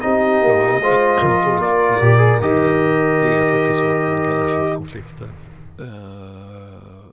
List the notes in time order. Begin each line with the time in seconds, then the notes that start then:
0.00 C4 D#4 G4 D#5
0.41 A#3
0.80 G#3 F4 C5
1.21 F3 A#4
1.43 G#4
1.58 A#3 A#4 D5
2.00 A#2 G4
2.18 G#4
2.41 D#3 G4 D#5